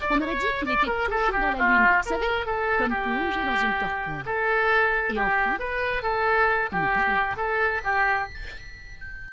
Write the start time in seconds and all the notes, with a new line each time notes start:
0.00 D5
0.20 C#5
0.65 D5
0.86 A#4
1.10 A4
1.31 G4
1.58 F4
2.05 A#4
2.46 A4
2.89 G4
4.25 A4
5.15 G4
5.59 B4
6.02 A4
6.71 G4
7.36 A4
7.84 G4